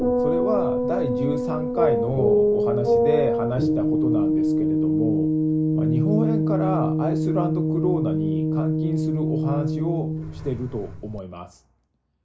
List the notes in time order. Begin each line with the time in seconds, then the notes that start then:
0.00 B3
1.76 A#3
2.16 G#3
2.84 A#3
3.58 D#3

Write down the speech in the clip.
それは第13回のお話で話したことなんですけれども、ま、日本円からアイスランドクローナに換金するお話をしていると思います。